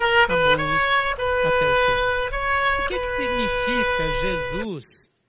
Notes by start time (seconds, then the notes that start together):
0.00 A#4
0.28 B4
0.57 C#5
1.18 B4
2.31 C#5
2.91 B4